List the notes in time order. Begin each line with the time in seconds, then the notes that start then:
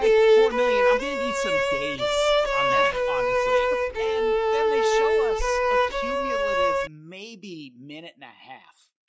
0.00 A4
0.51 B4
0.99 C#5
1.98 D5
2.45 C#5
2.92 B4
3.94 A4
5.41 B4
5.91 C#5